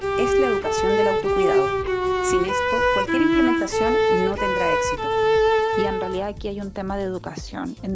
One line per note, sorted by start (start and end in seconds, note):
0.00 0.62 G4
0.63 1.23 A4
1.23 1.85 G4
1.86 2.47 F#4
2.47 3.07 B4
3.07 3.69 E4
3.71 4.33 A4
4.36 4.97 B4
4.97 6.20 A4